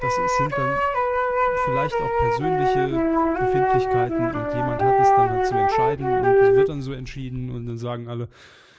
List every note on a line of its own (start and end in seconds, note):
0.00 0.48 B4
0.50 0.94 C#5
0.94 1.89 B4
1.91 2.38 A#4
2.39 2.86 F#4
2.90 3.35 E4
3.35 4.06 F#4
4.08 4.32 E4
4.33 4.79 D4
4.79 5.26 G4
5.26 5.50 F#4
5.51 5.71 G4
5.71 5.95 A4
6.00 6.23 F#4
6.23 6.70 G4